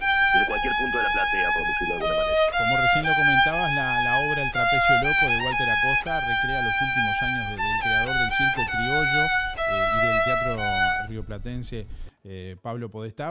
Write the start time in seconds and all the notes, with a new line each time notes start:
0.00 G5
0.49 G#5
2.00 D#5
2.52 F5
3.03 G5
3.52 G#5
4.54 F5
5.04 G5
5.28 G#5
5.39 A#5
5.52 G#5
6.05 G5
7.57 A5
7.81 G5
8.06 F#5
8.30 G5
8.56 A5
8.67 F#5
9.57 E5
10.57 F#5